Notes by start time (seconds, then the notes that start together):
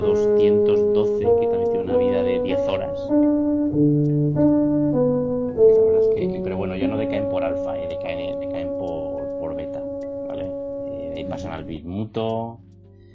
0.00 G#3
1.23 A#3
1.89 B3
2.48 C#4
3.08 D4
3.72 D3
4.35 D4
4.92 B3
5.56 A3
6.19 F#3
6.80 C#4